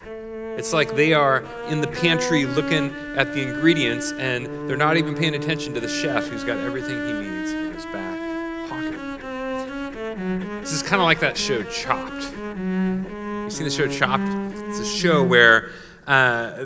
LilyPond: \new Staff \with { instrumentName = "cello" } { \time 4/4 \tempo 4 = 124 a2. ais4 | b4 cis'4 d'2~ | d'4 d2. | d'4 cis'4 d'4 dis'4 |
e'2 dis'8 cis'8 c'4 | cis'8 a8 fis8 gis8 cis'8 b8 ais8 gis8 | ais8 c'8 cis'8 gis8 fis4 gis4 | cis4 g4 gis4 f4 | }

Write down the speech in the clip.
It's like they are in the pantry looking at the ingredients and they're not even paying attention to the chef who's got everything he needs in his back pocket. This is kind of like that show Chopped, right? You've seen the show Chopped? It's a show where uh,